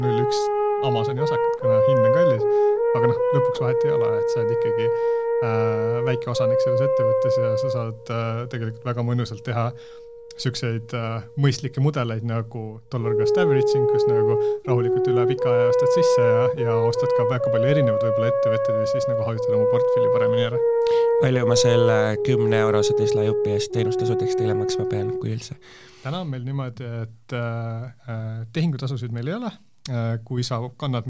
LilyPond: \new Staff \with { instrumentName = "horn" } { \time 4/4 \tempo 4 = 76 gis'4. ais'8 c''4 gis'8 ais'8 | b'8 ais'2.~ ais'8 | c''2 ais'2~ | ais'1~ |
ais'8 gis'2 fis'4 b'8~ | b'4 ais'8 b'8 cis''2~ | cis''8 b'4. ais'4 b'4 | gis'2 fis'2 | }